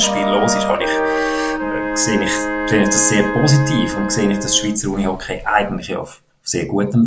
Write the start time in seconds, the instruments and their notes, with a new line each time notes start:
0.00 bassoon G3, clarinet A#3, oboe A#4, flute D#5
0.77 bassoon D#3, clarinet D#4, oboe G4, flute C#5
1.58 bassoon G#3, oboe G#4, flute C5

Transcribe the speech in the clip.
Spielen los ist, habe ich, äh, sehe ich, sehe ich das sehr positiv und sehe ich, dass Schweizer Unihockey eigentlich auf sehr gutem